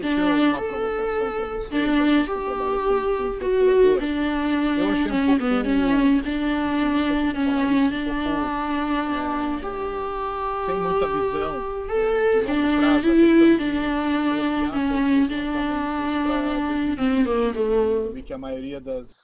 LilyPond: \new Staff \with { instrumentName = "viola" } { \time 4/4 \tempo 4 = 106 d'4 a'2 d'4 | g'2 fis'4 d'4~ | d'4 cis'8 b8 cis'4 d'4~ | d'4 cis'4 d'2~ |
d'4 g'2.~ | g'4 a'4 d'4 e'4 | d'2 cis'4 d'4~ | d'2 c'8 ais8 a4 | }